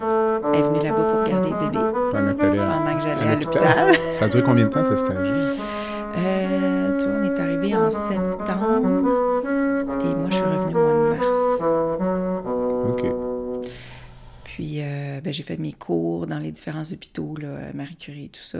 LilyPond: \new Staff \with { instrumentName = "bassoon" } { \time 4/4 \tempo 4 = 140 a4 d4 a4 fis8 gis8 | a8 b8 cis'8 d'8 e'2 | e2 cis'4 c'4 | cis'4 gis2 cis'4~ |
cis'2 a8 gis8 fis8 gis8 | a8 fis8 b4 cis'4 cis4 | fis4 ais4 b4 e4 | fis4 b,2. | }